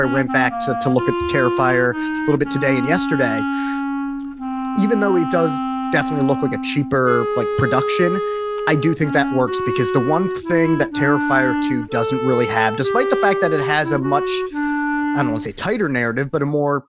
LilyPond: \new Staff \with { instrumentName = "clarinet" } { \time 4/4 \tempo 4 = 124 cis'8 c'8 ais4 f'2 | dis'4 cis'2.~ | cis'4 c'2.~ | c'2~ c'8 gis'4.~ |
gis'2~ gis'8 cis'4 fis'8~ | fis'4. e'4 d'4.~ | d'8 a'2 g'4.~ | g'8 e'8 fis'4 d'2 | }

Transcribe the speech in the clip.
I went back to, to look at the Terrifier a little bit today and yesterday, even though it does definitely look like a cheaper like production, I do think that works because the one thing that Terrifier 2 doesn't really have, despite the fact that it has a much I don't want to say tighter narrative, but a more